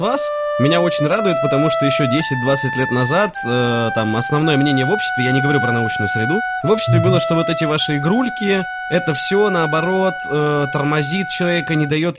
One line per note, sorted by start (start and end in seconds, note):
0.00 1.10 D5
1.10 2.19 E5
2.19 3.30 A5
3.33 4.42 G5
4.42 6.62 F#5
6.62 7.73 E5
7.77 11.91 F#5